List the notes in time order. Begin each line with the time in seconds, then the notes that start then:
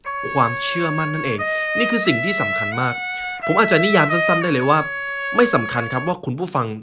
0.04 C#5
1.38 D#5
2.05 E5
2.71 F#5
3.42 E5
4.09 D#5
4.41 C#5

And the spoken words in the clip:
ความเชื่อมั่นนั่นเองนี่คือสิ่งที่สำคัญมากผมอาจจะนิยามสั้นๆ ได้เลยว่าไม่สำคัญครับว่าคุณผู้ฟัง